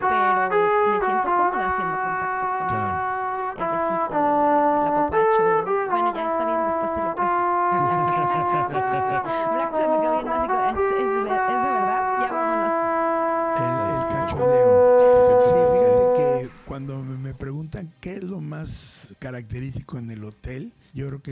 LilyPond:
\new Staff \with { instrumentName = "trombone" } { \time 4/4 \tempo 4 = 117 fis'4 gis'4 fis'8 f'8 fis'4~ | fis'2. e'4 | d'2 a'4 g'8 f'8 | e'2 f'2~ |
f'4 fis'4 e'4 dis'4 | e'8 fis'8 g'4 fis'2 | e'1 | b1 | }